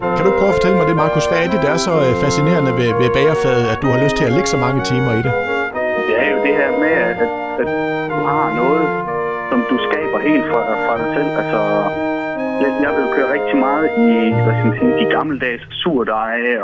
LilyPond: <<
  \new Staff \with { instrumentName = "trumpet" } { \time 4/4 \tempo 4 = 126 f''2 g''2 | f''2 cis''2 | dis''4 f''4 fis''4 f''4 | dis''4 f''2. |
g''4 f''2 d''4~ | d''4 dis''4 f''4 g''4~ | g''2 gis''4 g''4 | f''2. dis''4 | }
  \new Staff \with { instrumentName = "horn" } { \time 4/4 a'8 ais'8 c''4 d''4 c''8 g'8 | a'2 ais'2 | gis'2 ais'4 gis'4 | fis'4 b'2 ais'4~ |
ais'2 a'4 ais'4~ | ais'1~ | ais'2 c''4 g'4 | c''4 ais'4. gis'8 g'4 | }
  \new Staff \with { instrumentName = "trombone" } { \time 4/4 c'4 f'2 e'4 | c'2 f'4 fis'4 | dis'4 cis'2 b8 cis'8 | dis'2. d'4 |
dis'4 f'2.~ | f'4 dis'4. d'8 dis'4~ | dis'1~ | dis'2 d'4 ais4 | }
  \new Staff \with { instrumentName = "tuba" } { \time 4/4 f8 g8 a4 ais4 c'4 | f2 ais2 | c'4 cis'4 fis4 gis8 ais8 | b8 ais8 gis4 ais8 f8 ais4 |
dis4 d8 dis8 f4 ais4~ | ais8 gis8 g8 dis8 ais4 dis4~ | dis4 dis'4 c'4 ais4 | gis4 ais4 ais,4 dis4 | }
>>